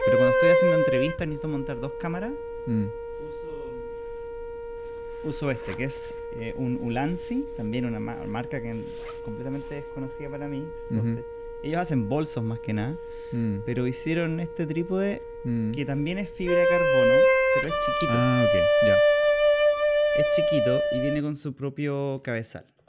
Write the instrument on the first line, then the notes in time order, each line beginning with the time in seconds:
violin
0.00 C5
1.18 A#4
16.47 C5
17.68 D5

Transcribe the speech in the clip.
Pero cuando estoy haciendo entrevistas, necesito montar dos cámaras. Mm. Uso, uso este, que es eh, un Ulanzi, también una marca que completamente desconocida para mí. Ellos hacen bolsos más que nada, mm. pero hicieron este trípode mm. que también es fibra de carbono, pero es chiquito. Ah, ok, ya. Es chiquito y viene con su propio cabezal.